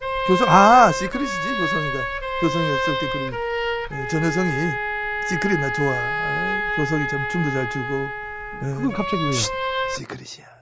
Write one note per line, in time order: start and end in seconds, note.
0.00 1.11 C5
1.11 2.21 C#5
2.21 3.31 C5
3.31 3.87 A#4
3.90 8.89 G#4
8.89 9.42 C#5
9.42 9.97 C5